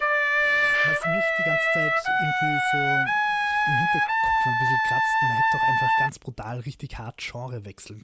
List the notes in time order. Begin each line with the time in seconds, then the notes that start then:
0.00 D5
1.02 E5
2.04 F#5
3.06 G#5
4.07 A5